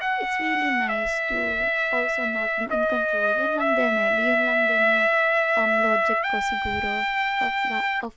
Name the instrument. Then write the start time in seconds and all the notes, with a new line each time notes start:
trumpet
0.00 F#5
0.88 E5
2.69 D#5
3.59 E5
6.23 G5